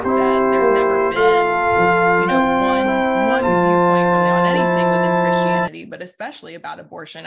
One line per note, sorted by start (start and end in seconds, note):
0.00 0.59 C4
0.00 1.13 G4
0.00 1.15 C5
0.06 1.14 E4
0.59 1.14 A#3
1.14 1.71 A3
1.14 2.84 F4
1.14 2.30 A4
1.14 2.27 F5
1.77 2.29 F3
2.27 3.42 C4
2.27 5.68 C5
2.27 3.41 G5
2.86 3.40 E4
3.40 5.68 F3
3.40 4.54 F4
3.40 5.68 A5
4.56 5.68 E4